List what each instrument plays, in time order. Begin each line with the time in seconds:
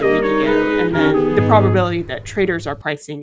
0.00 tuba G3, viola A#3, horn A#4, trumpet D#5
0.22 viola D#4, trumpet C#5
0.43 tuba G#3, trumpet B4
0.68 horn G#4
0.90 tuba D#3, viola C#4, horn G4, trumpet A#4
1.13 viola B3, trumpet G#4
1.34 tuba G#2, horn D#4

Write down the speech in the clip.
a week ago. And then the probability that traders are pricing